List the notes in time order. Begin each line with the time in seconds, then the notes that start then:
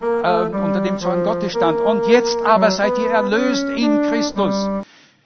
0.00 A#3
0.24 A3
0.51 G3
1.00 F3
1.53 A#3
2.54 F#3
2.79 B3
3.31 C#4
3.80 D4
4.35 G3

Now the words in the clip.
äh, unter dem Zorn Gottes stand, und jetzt aber seid ihr erlöst in Christus.